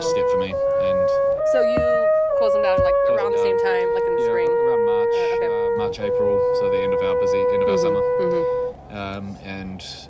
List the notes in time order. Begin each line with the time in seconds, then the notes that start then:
0.00 B4
0.49 C#5
1.37 D#5
2.30 C#5
3.19 A#4
6.00 B4